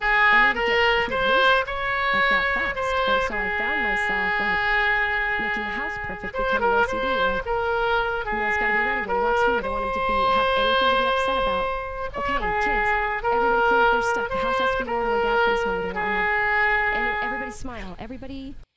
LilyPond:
\new Staff \with { instrumentName = "oboe" } { \time 4/4 \tempo 4 = 109 gis'4 ais'4 c''4 cis''4~ | cis''4 c''4 gis'2~ | gis'2.~ gis'8 c''8 | ais'8 c''4 ais'4. gis'4~ |
gis'8 ais'4 c''2~ c''8~ | c''2 cis''8 gis'4. | ais'2 c''4 ais'4~ | ais'4 gis'2. | }